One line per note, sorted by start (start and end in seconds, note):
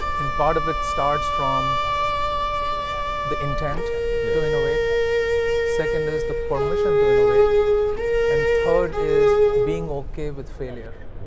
0.00 3.75 D5
3.77 6.55 A#4
6.55 7.95 G#4
7.97 8.91 A#4
8.92 9.86 G#4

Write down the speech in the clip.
And part of it starts from the intent yeah. to innovate. Second is the permission to innovate. And third is being okay with failure,